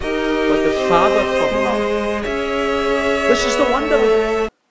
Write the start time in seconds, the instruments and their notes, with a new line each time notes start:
0.00 cello D#4, viola G4, violin A#4 D#5
0.75 cello C4, violin C5
1.49 cello G#3, viola G#4
2.22 cello C#4, violin C#5 E5
3.38 cello B3
3.74 cello A3, viola A4